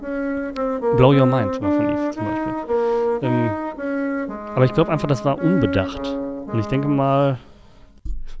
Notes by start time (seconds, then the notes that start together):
0.00 C#4
0.55 C4
0.80 A#3
1.10 C4
1.60 D4
2.15 D#4
2.66 A#3
3.22 D#4
3.76 C#4
4.27 G#3
5.35 C#4
5.92 C#3
6.46 G#3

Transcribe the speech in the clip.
Blow Your Mind war von Eve zum Beispiel. Ähm, aber ich glaube einfach, das war unbedacht. Und ich denke mal,